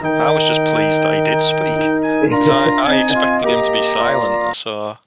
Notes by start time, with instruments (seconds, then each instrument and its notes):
0.00 tuba D#3, trombone D#4, horn A#4, trumpet G5
1.75 tuba D#4
2.01 trumpet G#5
2.29 tuba D4, trombone F4, trumpet A#5
2.83 tuba C4, trombone D#4, horn D#5, trumpet G#5
3.14 trombone F4
3.41 tuba A#3, trombone G4, trumpet A#5
3.97 trombone F4, horn D5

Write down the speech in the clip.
I was just pleased that he did speak. Because I, I expected him to be silent, so